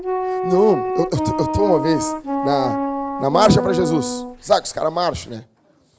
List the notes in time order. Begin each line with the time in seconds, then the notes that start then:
0.00 F#4
1.11 D#4
2.20 C#4
3.27 B3